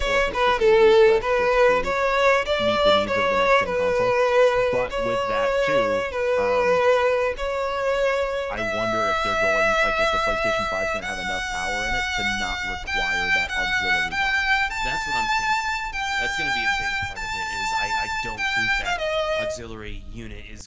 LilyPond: \new Staff \with { instrumentName = "violin" } { \time 4/4 \tempo 4 = 98 cis''8 b'8 a'4 b'4 cis''4 | d''4 cis''4 b'2 | cis''2 b'2 | cis''2 e''2~ |
e''2 fis''2~ | fis''4 g''4 fis''4 g''4 | a''2 g''2 | a''2 g''8. f''16 dis''4 | }